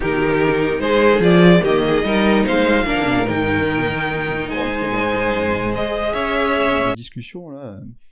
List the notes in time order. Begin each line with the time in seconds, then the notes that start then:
0.00 D#3 D#4 G4 A#4
0.79 G#3 G#4 C5
1.19 F3 F4 D5
1.61 D#3 A#3 G4 D#5
1.87 G#4
2.03 G3 D#4 A#4
2.44 G#3 C5 F5
2.84 A#3 D4 A#4
3.26 D#3 D#4 G5
4.49 G#3 C5 G#5
5.72 G#4 D#5
6.13 C#4 C#5 E5